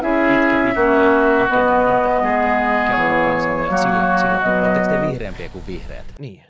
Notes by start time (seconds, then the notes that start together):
0.00 C#4 E4 G#4 E5
0.74 A#3 C#4 F#4
1.48 B3 D#5
2.22 G#3 G#4
2.91 E3 C#5
3.67 F#3 A#3 F#4
4.40 B2 F#3 D#5